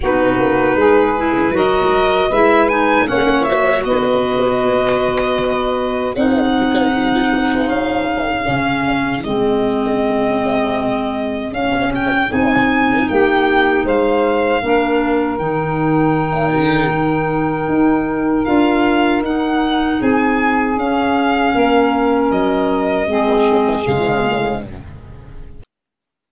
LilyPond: <<
  \new Staff \with { instrumentName = "violin" } { \time 4/4 \tempo 4 = 78 b'2 dis''4 e''8 gis''8 | fis''8 e''8 dis''2. | fis''2 f''2 | dis''2. f''8 g''8 |
gis''4 g''4 f''2 | g''1 | f''4 fis''4 gis''4 f''4~ | f''4 dis''2 f''4 | }
  \new Staff \with { instrumentName = "saxophone" } { \time 4/4 fis'4 gis'4 ais'4 b'4 | cis''4 b'2. | gis'1~ | gis'1~ |
gis'4 g'4 c''4 ais'4~ | ais'1~ | ais'2 gis'2 | ais'2 gis'2 | }
  \new Staff \with { instrumentName = "clarinet" } { \time 4/4 dis'4. e'8 fis'4 e'8 dis'8 | cis'8 fis'2.~ fis'8 | dis'2. cis'4 | c'2. cis'4 |
dis'2. d'4 | dis'1 | f'4 dis'2 cis'4~ | cis'2 c'4 gis4 | }
  \new Staff \with { instrumentName = "tuba" } { \time 4/4 b8 ais8 gis4 fis4 gis4 | ais4 b2. | c'2 cis'4 cis4 | gis2. cis'4 |
c'4 ais4 gis4 ais4 | dis2. dis'4 | d'4 dis'4 c'4 cis'4 | ais4 fis4 gis4 cis4 | }
>>